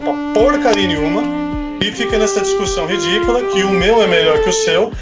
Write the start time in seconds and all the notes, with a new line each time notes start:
0.00 D4
1.96 G4
2.89 F4
3.38 G4
3.87 A4